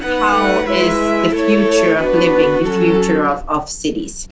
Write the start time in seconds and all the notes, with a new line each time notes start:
0.00 B3 D#4 B4 F#5
0.31 A3
0.66 G#3 E4 E5
1.30 A3 A4
1.36 C#5
1.97 B3 D4 F#4 B4
2.63 F#3 C#4 A4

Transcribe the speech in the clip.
how is the future of living, the future of, of cities.